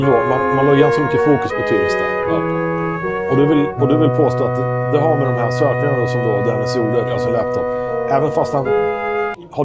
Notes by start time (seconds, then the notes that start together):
0.00 C#4 F4 G#4 C#5
0.37 C4
0.75 A#3 A#4
1.16 F#4
1.48 G#3 G#4 B4 D#5
1.86 F#3
2.26 E3 C#5
3.01 F#3 F#4 A#4
3.76 B2 B4 D#5
7.15 B3
7.87 A#3
8.63 G#3 G#4 F5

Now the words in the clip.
då, man, man la ganska mycket fokus på Tyresta. Ja. Och du vill, och du vill påstå att det, det har med de här sökningarna då, som då Dennis gjorde på Ja. sin laptop. Även fast han... Har